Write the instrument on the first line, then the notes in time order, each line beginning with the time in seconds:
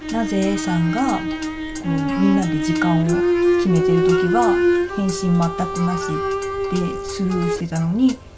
viola
0.00 D#4
1.84 C#4
2.42 D#4
3.06 F4
3.66 F#4
4.26 F4
4.88 G4
7.29 G#4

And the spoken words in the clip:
なぜ A さんが こうみんなで時間を決めてる時は返信全くなしでスルーしてたのに